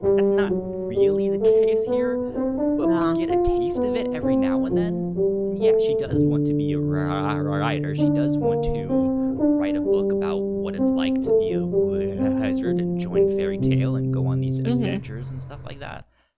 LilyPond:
\new Staff \with { instrumentName = "tuba" } { \time 4/4 \tempo 4 = 128 g4 fis4 g4 a4 | b4 c'8 d'8 e'4 f'4 | b4 c'4 f4 g4 | a4 d2.~ |
d4 d'4 ais4 c'4 | d'4 g2 c'4 | a8 f8 g4 c'4 f4 | g4 c2. | }